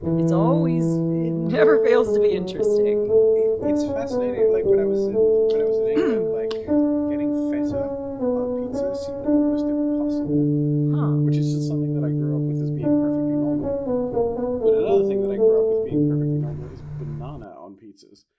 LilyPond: \new Staff \with { instrumentName = "tuba" } { \time 4/4 \tempo 4 = 117 e2. a4 | gis8 fis8 gis4 a4 d'8 cis'8 | b8 a8 g4 a2~ | a4 d'2 cis'4 |
b4 cis'4 d'2 | d1~ | d4 d'4. cis'8 b8 ais8 | b8 a8 g4 a4 d4 | }